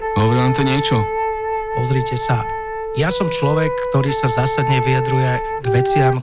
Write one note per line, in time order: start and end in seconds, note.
0.00 3.06 A4
3.06 4.07 B4
4.07 5.61 A4
5.63 6.14 G4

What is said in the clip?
Hovorí vám to niečo? Pozrite sa. Ja som človek, ktorý sa zásadne vyjadruje k veciam,